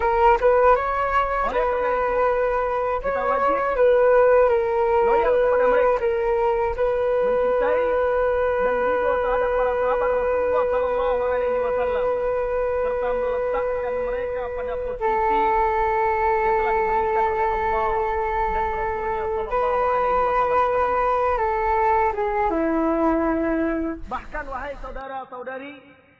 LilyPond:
\new Staff \with { instrumentName = "flute" } { \time 4/4 \tempo 4 = 80 ais'8 b'8 cis''4 b'2 | cis''4 b'4 ais'4 b'4 | ais'4 b'2.~ | b'1~ |
b'1 | a'1~ | a'2 b'2~ | b'8 a'4 gis'8 e'2 | }